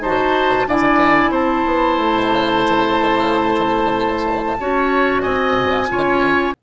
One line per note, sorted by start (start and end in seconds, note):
0.00 0.65 D#4
0.00 0.68 F#4
0.00 0.66 C5
0.00 0.67 A5
0.67 1.31 D4
0.67 4.59 E4
0.67 1.30 D5
0.67 1.33 G#5
1.30 1.63 C4
1.30 4.57 C5
1.30 5.22 A5
1.65 1.97 B3
1.97 4.58 A3
4.59 5.24 C#4
4.59 5.87 F#4
4.59 5.22 C#5
5.22 5.89 C4
5.22 5.87 D#5
5.22 6.52 G#5
5.87 6.54 C#4
5.87 6.53 F4
5.87 6.54 C#5